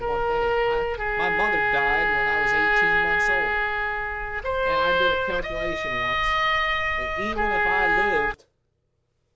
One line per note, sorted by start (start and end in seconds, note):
0.00 0.98 A#4
0.98 4.42 G#4
4.44 5.42 C5
5.42 7.35 D#5
7.35 8.34 G#4